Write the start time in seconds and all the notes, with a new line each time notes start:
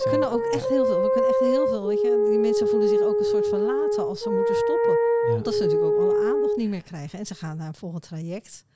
0.00 C5
0.31 A#4
0.62 C5
1.81 G#4
4.21 A#4
5.41 G#4